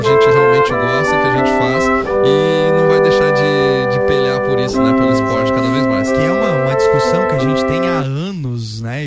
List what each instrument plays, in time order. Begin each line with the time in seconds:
0.00 tuba A3, trombone E4, horn A4, trumpet C5
0.35 trombone F4
0.67 tuba B3, trombone E4, horn G4, trumpet D5
1.06 trombone D4
1.35 tuba C4, trumpet E5
1.71 trombone C4
2.02 tuba G3, trombone B3, trumpet D5
4.71 trombone C4, tuba C4, trumpet E5
6.04 trombone G4, horn C5
6.38 tuba B3
6.69 tuba A3, trombone A4
7.03 tuba B3
7.37 tuba C4, trombone G4